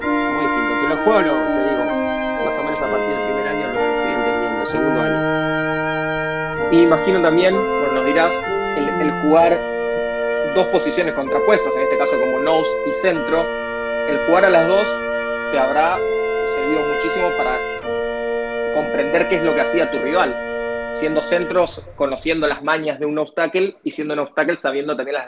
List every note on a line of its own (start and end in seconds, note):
0.00 0.96 D4
0.00 0.94 F4
0.00 1.88 A#4
0.00 0.94 F5
0.94 3.76 D#4
0.94 1.43 D#4
0.94 2.81 G5
1.44 1.90 D4
1.89 2.36 C4
1.89 3.74 C5
2.36 2.83 A#3
2.83 3.75 G#3
2.83 4.68 F5
3.74 4.68 A#3
3.74 4.71 D4
3.74 7.49 A#4
4.68 6.56 D#3
4.68 6.58 D#4
4.68 6.55 G5
6.57 7.50 A#3
6.57 7.51 D4
6.57 9.38 F5
7.50 8.44 A3
7.50 8.44 C4
7.50 8.42 C5
8.42 8.90 G3
8.42 21.57 F4
8.42 9.36 A4
8.90 9.37 F3
9.39 11.26 A#3
9.39 11.25 A#4
9.39 11.26 D5
11.25 13.13 A3
11.25 13.13 C5
13.13 15.93 A#3
13.13 15.94 A#4
13.13 15.94 D5
15.93 17.81 A3
15.93 17.81 C5
15.93 17.81 F5
17.82 21.58 A#3
17.82 21.57 A#4
17.82 21.57 D5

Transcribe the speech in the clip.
muy distinto. Pero el juego, lo, te digo, más o menos a partir del primer año lo, fui entendiendo, el segundo año. Y imagino también, bueno, nos dirás, el, jugar dos posiciones contrapuestas, en este caso como nose y centro, el jugar a las dos te habrá servido muchísimo para comprender qué es lo que hacía tu rival. Siendo centros, conociendo las mañas de un obstáculo y siendo un obstáculo sabiendo también las